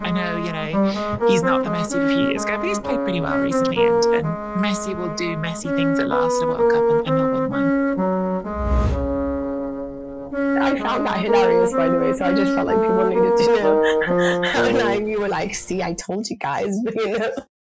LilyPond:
\new Staff \with { instrumentName = "bassoon" } { \time 4/4 \tempo 4 = 128 gis4. g8 gis8 ais8 c'8 gis8 | cis'4 gis4 cis4 cis'8 c'8 | ais4 gis2. | cis'4 b4 ais4 c'4 |
cis'4 fis4 gis4 cis4~ | cis2 cis'4 gis4 | ais4 c'4 cis'4 a4 | ais4 dis4 f4 ais,4 | }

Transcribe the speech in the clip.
I know, you know, he's not the Messi of a few years ago, but he's played pretty well recently. And, and Messi will do Messi things at last at a World Cup and, and they'll win one. I found that hilarious, by the way. So I just felt like people needed to know. and I, you were like, see, I told you guys, you know.